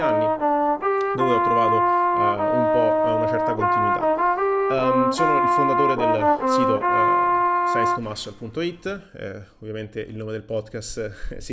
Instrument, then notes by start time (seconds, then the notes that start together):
trombone
0.00 D#4
0.39 D4
0.81 G4
1.18 F4
2.37 D#4
3.60 F4
4.00 D#4
4.18 F4
4.37 G4
4.80 C4
5.17 F4
5.99 D#4
6.19 D4
6.40 C4
6.81 F4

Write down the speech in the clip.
anni, dove ho trovato uh, un po' una certa continuità. Um, sono il fondatore del sito uh, science2muscle.it, eh, ovviamente il nome del podcast si